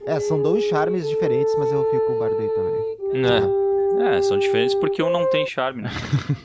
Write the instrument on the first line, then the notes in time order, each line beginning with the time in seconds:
horn
0.00 G#4
1.00 A4
2.99 G4
4.99 C5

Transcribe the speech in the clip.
É, são dois charmes diferentes, mas eu fico com o Bardem também. Né? É, são diferentes porque um não tem charme, né?